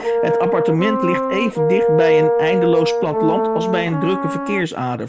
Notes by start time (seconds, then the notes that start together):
0.00 A#3
0.77 C4
1.53 A#3
3.09 A3
3.90 C#4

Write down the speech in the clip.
Het appartement ligt even dicht bij een eindeloos plat land als bij een drukke verkeersader.